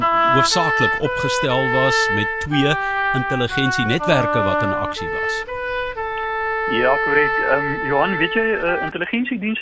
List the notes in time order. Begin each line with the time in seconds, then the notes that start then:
0.00 E4
0.50 A4
1.03 B4
1.48 A4
2.50 G4
3.48 F#4
3.98 D4
4.96 A4
5.47 B4
5.95 A4
8.66 G4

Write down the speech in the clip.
hoofsaaklik opgestel was met twee intelligensie netwerke wat in aksie was. Ja, korrek. Ehm um, Johan, weet jy, uh, intelligensiediens